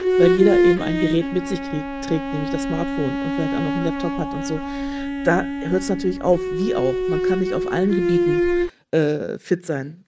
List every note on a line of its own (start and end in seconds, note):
0.00 0.37 F#4
0.37 0.77 F4
0.78 1.18 D#4
1.19 6.32 C#4
6.33 7.89 F#4
7.89 8.68 F4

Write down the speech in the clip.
weil jeder eben ein Gerät mit sich kriegt, trägt, nämlich das Smartphone und vielleicht auch noch einen Laptop hat und so, da hört es natürlich auf, wie auch. Man kann nicht auf allen Gebieten äh, fit sein.